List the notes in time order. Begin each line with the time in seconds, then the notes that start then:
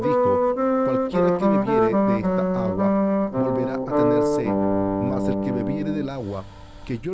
0.00 B3
0.55 C4
1.12 F3
1.39 G3
1.65 A3
1.90 G3
2.22 F#3
2.76 G3
3.31 C3
3.89 D3
4.42 G2